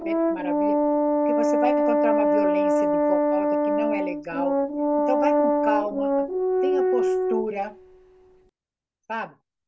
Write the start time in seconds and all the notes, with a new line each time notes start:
0.00 E4
0.36 D4
4.31 C#4
4.68 D4
5.88 C#4
6.28 F#4